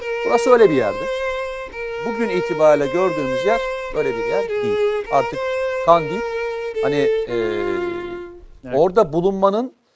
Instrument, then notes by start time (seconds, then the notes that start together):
violin
0.00 A#4
0.57 C5
1.72 A#4
2.82 C5
3.96 A#4
4.48 G#4
5.05 A#4
5.33 C5
5.91 A#4
6.73 A4
7.28 F4